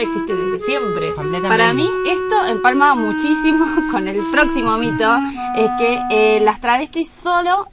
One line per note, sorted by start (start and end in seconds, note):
0.00 0.27 E4
0.27 0.56 F#4
0.59 1.18 G#4
1.19 2.93 F#4
2.93 4.12 D#4
4.14 4.74 E4
4.74 5.01 D#4
5.01 5.31 C#4
5.33 6.52 B3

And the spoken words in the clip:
existe desde siempre. Completamente. Para mí, esto empalma muchísimo con el próximo mito, es que eh, las travestis solo